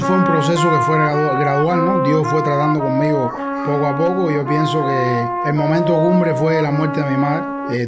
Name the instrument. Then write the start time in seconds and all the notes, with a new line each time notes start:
trombone
0.00 C#4
0.55 F4
1.11 F#4
1.69 C4
2.22 F4
2.78 D#4
3.35 C#4
4.45 F4
5.56 D#4
6.67 C#4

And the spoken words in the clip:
fue un proceso que fue gradual, ¿no? Dios fue tratando conmigo poco a poco. Yo pienso que el momento cumbre fue la muerte de mi madre. Eh,